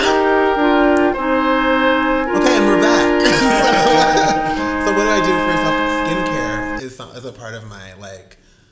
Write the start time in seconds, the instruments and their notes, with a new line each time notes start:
0.00 bassoon D#4, clarinet G4, oboe A#4, flute G5
0.55 bassoon D4, clarinet F4
1.12 bassoon C4, clarinet D#4, oboe C5, flute G#5
2.26 bassoon D4, clarinet F4, oboe A#4
3.38 bassoon D#4, clarinet D#4, flute G5
4.55 bassoon G#3, oboe C5, flute G#5